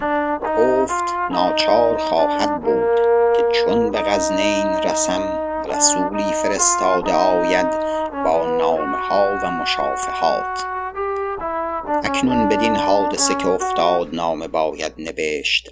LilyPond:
\new Staff \with { instrumentName = "trombone" } { \time 4/4 \tempo 4 = 137 d'4 dis'4 f'4 dis'4~ | dis'4 d'4 ais2~ | ais4 dis'2.~ | dis'4 d'4 dis'4 f'4 |
dis'2~ dis'8 cis'8 b4 | fis'1~ | fis'4 g'4 e'4 d'8 cis'8 | d'2 cis'4 fis'4 | }